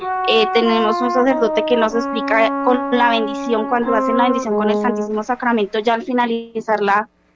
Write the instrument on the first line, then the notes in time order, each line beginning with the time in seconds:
trombone
0.00 F#4
0.64 F4
1.27 D#4
1.89 C#4
3.84 C4
4.46 G#3